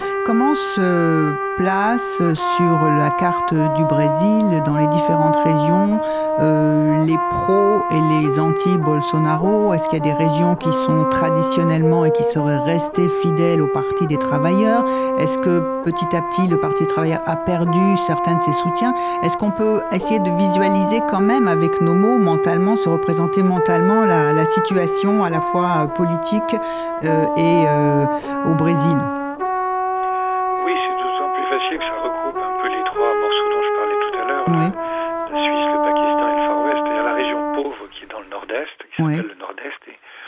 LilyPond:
\new Staff \with { instrumentName = "trombone" } { \time 4/4 \tempo 4 = 51 g'2 f'4 dis'4 | d'4 dis'4 f'4 g'8 f'8 | dis'8 d'8 c'4 ais8 d'8 g'4 | c'4. f'8 g'8 e'8 f'4~ |
f'8 e'8 d'4 g'2 | a'4 g'8 f'8 e'4 d'4 | cis'4 fis'2 e'8 fis'8 | gis'4 fis'8 e'8 d'2 | }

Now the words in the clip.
Comment se place sur la carte du Brésil, dans les différentes régions, euh, les pros et les anti-Bolsonaro? Est-ce qu'il y a des régions qui sont traditionnellement et qui seraient restées fidèles au Parti des travailleurs. Est-ce que petit à petit le Parti des travailleurs a perdu certains de ses soutiens? Est-ce qu'on peut essayer de visualiser quand même avec nos mots mentalement, se représenter mentalement la, situation à la fois politique euh, et euh, au Brésil? Oui, c'est d'autant plus facile que ça regroupe un peu les trois morceaux dont je parlais tout à l'heure, la Suisse, le Pakistan et le Far West. C'est-à-dire la région pauvre qui est dans le nord-est, qui s'appelle le nord-est,